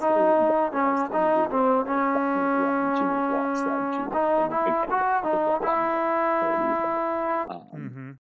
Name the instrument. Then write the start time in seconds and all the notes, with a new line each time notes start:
trombone
0.00 D#4
0.72 C#4
1.12 D#4
1.50 C4
1.85 C#4
4.13 D#4
4.50 E4
4.90 F#4
5.23 D#4
5.62 E4